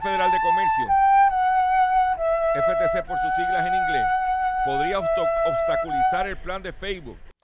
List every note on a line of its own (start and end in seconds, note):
0.00 0.87 A5
0.87 1.29 G5
1.29 2.16 F#5
2.16 3.03 E5
3.07 4.97 F#5
4.97 5.84 E5
5.84 6.28 F#5